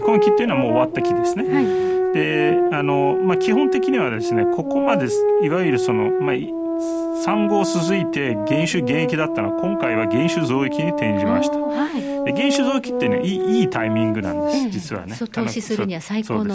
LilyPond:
\new Staff \with { instrumentName = "horn" } { \time 4/4 \tempo 4 = 131 gis'4 cis'8 dis'8 f'4 fis'4~ | fis'4 f'4 fis'2~ | fis'4 f'4 cis'4 gis'4 | fis'2 e'2~ |
e'2 dis'4 b4 | e'2. d'4~ | d'2 cis'2 | b4 fis'4 e'4 d'4 | }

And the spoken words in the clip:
今期っていうのはもう終わった期ですね。はい、で、あの、まあ、基本的にはですね、ここまで、いわゆるその、まあ、産後続いて減収減益だったのは、今回は減収増益に転じました。はい、で減収増益ってねいい、いいタイミングなんです、実はね。投資するには最高の。